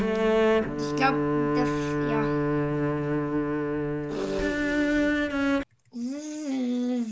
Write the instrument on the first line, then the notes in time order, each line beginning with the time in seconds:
cello
0.00 A3
0.64 D3
4.40 D4
5.30 C#4